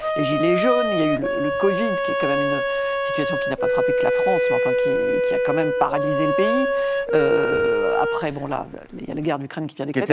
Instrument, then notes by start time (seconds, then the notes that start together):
clarinet
0.00 D#5
1.21 C#5
3.57 B4
5.89 C#5
7.07 A#4